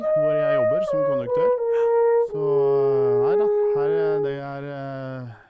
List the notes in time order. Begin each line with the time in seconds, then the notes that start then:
0.00 D#5
0.87 C#5
1.25 B4
1.58 A#4
2.29 G#4